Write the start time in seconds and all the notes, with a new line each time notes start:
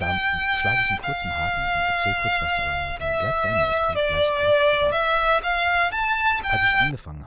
0.00 G5
1.02 F5
3.00 E5
3.94 D5
4.92 E5
5.43 F5
5.91 A5
6.43 G5